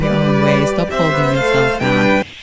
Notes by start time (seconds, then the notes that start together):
0.00 G3 G4 B4 D5
0.90 C4 C5 E5
1.11 B3
1.34 A3 A4 F5
1.79 G3 D4 B4 G5